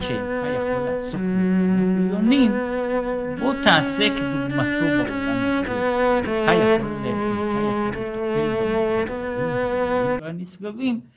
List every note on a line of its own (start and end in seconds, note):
0.00 1.13 B3
1.13 2.25 F#3
2.25 3.37 B3
3.37 4.50 C#4
4.50 5.06 D4
5.08 5.64 C#4
5.67 6.23 B3
6.26 6.79 A3
6.79 7.92 G#3
7.93 9.07 A3
9.07 10.19 B3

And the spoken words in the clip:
שאינך יכול לעסוק בעולמות עליונים, בוא תעשה כדוגמתו בעולם הזה. אינך יכול, אינך יכול לטפל בדברים הגדולים והנשגבים,